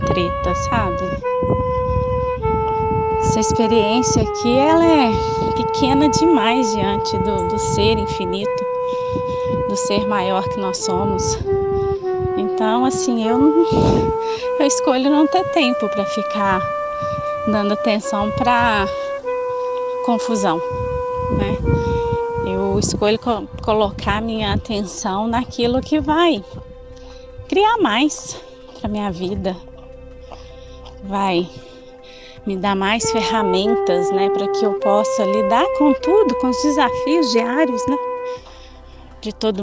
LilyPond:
\new Staff \with { instrumentName = "saxophone" } { \time 4/4 \tempo 4 = 50 cis''4 b'4 a'4. gis'8 | a'2. b'4~ | b'4 a'8 g'8 fis'4 a'4 | b'8 cis''8 d''2 cis''4 |
b'2 ais'4 b'4~ | b'1~ | b'2.~ b'8 a'8 | g'4 c''4 b'2 | }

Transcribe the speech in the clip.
treta, sabe? Essa experiência aqui, ela é pequena demais diante do, do ser infinito, do ser maior que nós somos. Então, assim, eu, eu escolho não ter tempo para ficar dando atenção para confusão, né? Eu escolho co colocar minha atenção naquilo que vai criar mais para minha vida, vai me dar mais ferramentas, né, para que eu possa lidar com tudo, com os desafios diários, né, de todo